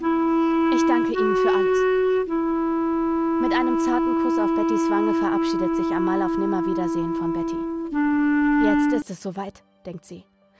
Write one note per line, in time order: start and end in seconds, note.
0.00 1.12 E4
1.12 2.25 F#4
2.25 7.91 E4
7.91 9.02 D4